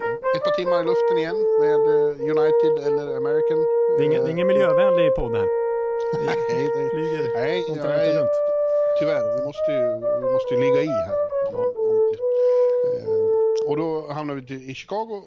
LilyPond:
\new Staff \with { instrumentName = "horn" } { \time 4/4 \tempo 4 = 138 ais'8 c''8 d''8 c''8 ais'4 a'4~ | a'4 ais'4. a'8 ais'4~ | ais'2 c''2 | ais'1~ |
ais'2 d''2~ | d''2 dis''4 d''8 c''8 | b'4 e''8 d''8 cis''8 b'8 a'4 | b'2 a'2 | }